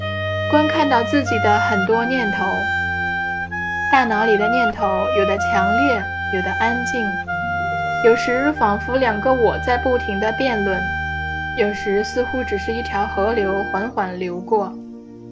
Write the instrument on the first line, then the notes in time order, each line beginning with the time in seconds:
clarinet
0.00 D#5
1.25 F5
1.90 G5
3.49 G#5
4.08 G5
4.39 F5
4.77 D#5
5.37 F5
5.98 G5
7.26 F5
8.54 G5